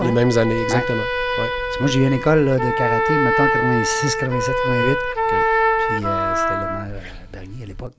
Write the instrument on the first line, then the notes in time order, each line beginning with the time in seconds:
oboe
0.00 B4
2.58 A4
4.30 B4
5.15 A4
6.01 E4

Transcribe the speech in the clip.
Les hein? mêmes années, exactement. Ouais. Moi, j'ai eu une école là, de karaté, mettons, 86, 87, 88. OK. Puis euh, c'était le maire euh, Bernier à l'époque.